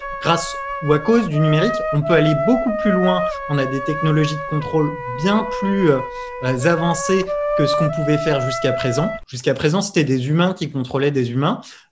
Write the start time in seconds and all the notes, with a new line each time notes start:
0.00 C#5
1.32 D#5
2.01 E5
2.66 D#5
3.31 C#5
4.60 B4
6.58 C#5
7.26 D5
7.88 E5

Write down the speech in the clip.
Grâce ou à cause du numérique, on peut aller beaucoup plus loin. On a des technologies de contrôle bien plus euh, avancées que ce qu'on pouvait faire jusqu'à présent. Jusqu'à présent, c'était des humains qui contrôlaient des humains.